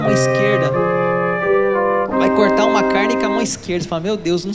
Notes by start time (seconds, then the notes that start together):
0.00 C3 G4 C5 D#5
0.72 F3 G#4 D5
1.40 G3 G4 B4
1.74 F4
2.10 C4 D#4 G4 C5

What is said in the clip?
mão esquerda, vai cortar uma carne com a mão esquerda, você fala, meu Deus, não